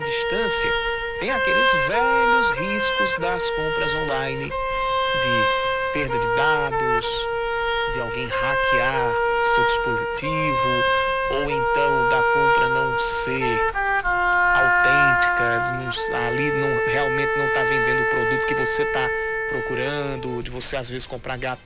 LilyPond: \new Staff \with { instrumentName = "oboe" } { \time 4/4 \tempo 4 = 94 ais'2 c''4 ais'4 | c''4 ais'2 c''4~ | c''4. ais'4 a'8 ais'4~ | ais'4 c''4 ais'2 |
c''2 ais'2~ | ais'4 a'8 g'8 f'2~ | f'4 a'2.~ | a'1 | }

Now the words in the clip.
distância, tem aqueles velhos riscos das compras online de perda de dados, de alguém hackear o seu dispositivo, ou então da compra não ser autêntica, não, ali não, realmente não está vendendo o produto que você está procurando, de você às vezes comprar gato